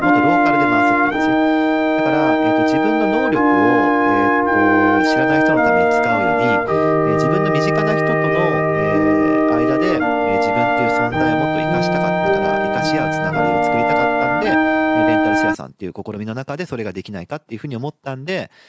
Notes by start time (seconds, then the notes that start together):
0.00 D4 F4 A#4 F5
1.10 D#4 G5
3.33 D4 F4 G#5
4.45 D#4 G5
5.01 D#4
5.56 A#3 F5
6.09 D4
6.66 D#3 G4 D#5
8.91 D#4
9.99 A#3 D4 F5
11.11 D#3 D#4 G5
11.66 F3
12.23 G3
12.77 D#3
13.32 A#3 D4 F5
14.43 D#4 G5